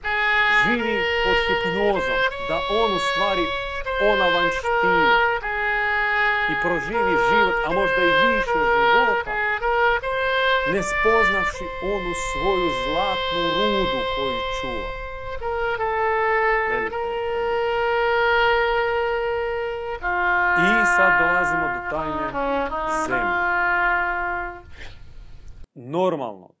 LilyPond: \new Staff \with { instrumentName = "oboe" } { \time 4/4 \tempo 4 = 78 gis'4 ais'4. c''8 cis''4~ | cis''4 c''4 ais'4 gis'4~ | gis'4 ais'4 c''4 ais'4 | gis'8 ais'8 c''4 d''4 c''4~ |
c''1 | ais'8 a'4. ais'2~ | ais'2 f'2~ | f'8 dis'8 cis'8 dis'8 f'2 | }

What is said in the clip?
živi pod hipnozom, da on u stvari ona vanština i proživi život, a možda i više života, ne spoznavši onu svoju zlatnu rudu koju čuva. Velika je tragedija. I sad dolazimo do tajne zemlje. Normalno